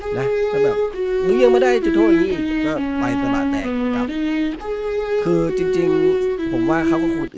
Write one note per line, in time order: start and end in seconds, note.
0.00 0.91 G#4
0.93 1.81 F#4
1.81 2.27 E4
2.31 2.76 D#4
2.76 3.62 C#4
3.62 4.08 B3
4.08 4.53 D#4
4.60 5.47 G#4
5.47 6.38 F#4
6.38 7.28 E4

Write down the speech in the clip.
นะแล้วแบบมึงยังไม่ได้จุดโทษอย่างนี้อีกก็ไปตะบะแตกกลับคือจริงๆ ผมว่าเขาก็คง